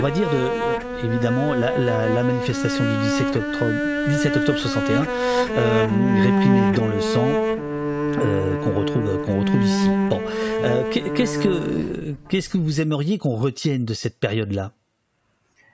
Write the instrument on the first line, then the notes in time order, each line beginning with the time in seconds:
cello
0.00 A#3
0.81 B3
2.50 C#4
3.37 D4
4.62 C#4
5.04 B3
5.47 A3
5.89 G3
6.76 A3
7.57 D3
9.28 G3
10.12 A3
10.96 D3